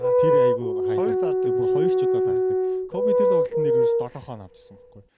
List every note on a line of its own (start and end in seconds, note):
0.00 0.58 B4
0.61 2.91 F#4
2.91 3.49 B4
3.51 4.09 A#4